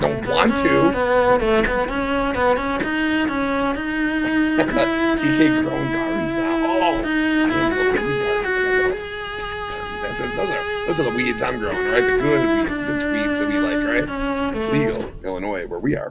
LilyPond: \new Staff \with { instrumentName = "cello" } { \time 4/4 \tempo 4 = 128 a8 b8 cis'4 b4 a8 b8 | cis'4 b8 cis'8 dis'4 cis'4 | dis'2 e'4 dis'4 | e'2. dis'4 |
e'8 fis'8 gis'4 fis'4 gis'4~ | gis'1~ | gis'4 fis'4 e'4 d'4~ | d'2 cis'4 a4 | }